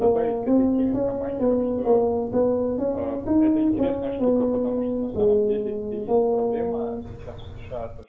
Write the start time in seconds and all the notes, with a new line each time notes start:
0.00 A#3
0.46 C4
0.94 C#4
1.39 B3
1.84 A#3
2.32 B3
2.78 C#4
3.26 D#4
3.78 C#4
4.19 B3
5.14 G#3
6.07 A#3